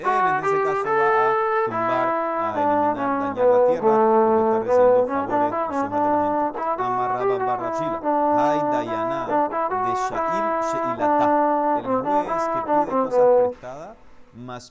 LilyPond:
\new Staff \with { instrumentName = "trombone" } { \time 4/4 \tempo 4 = 142 fis'4 g'4 a'2 | e'2 d'4 cis'4 | b4 a2 b4 | cis'8 d'8 e'8 cis'8 d'4. e'8 |
fis'4 g'8 fis'8 e'4 d'4~ | d'4 e'4 d'8 e'8 fis'4 | e'2 d'2 | c'8 d'8 e'4 d'8 c'8 b4 | }